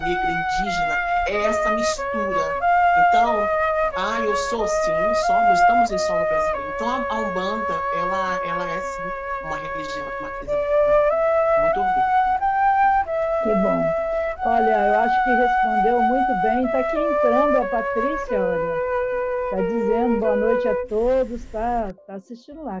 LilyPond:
\new Staff \with { instrumentName = "flute" } { \time 4/4 \tempo 4 = 92 fis''4 f''4 dis''4 cis''4 | f''4 dis''4 cis''4 dis''4 | f''4 dis''4 cis''2~ | cis''1 |
d''4 e''4 fis''4 g''4 | e''2 fis''2~ | fis''4. e''8 d''4 cis''4 | b'2 ais'4 b'4 | }